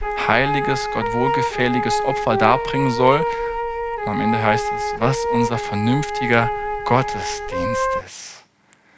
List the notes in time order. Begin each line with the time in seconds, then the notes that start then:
0.01 G#4
1.00 A#4
1.51 G#4
2.28 G4
2.50 A#4
3.97 G#4
5.00 A#4
5.50 G#4
7.50 C5